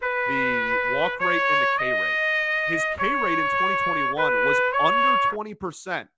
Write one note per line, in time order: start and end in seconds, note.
0.01 1.19 B4
1.19 1.78 C#5
1.78 2.96 D#5
2.97 4.16 C#5
4.17 4.72 B4
4.72 5.32 C#5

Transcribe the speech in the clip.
the walk rate and the K rate. His K rate in 2021 was under 20%.